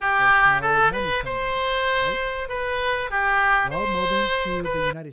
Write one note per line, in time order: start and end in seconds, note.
0.00 0.61 G4
0.61 0.92 A4
0.92 1.23 B4
1.25 2.49 C5
2.49 3.10 B4
3.10 3.70 G4
3.70 4.63 C5
4.64 4.93 B4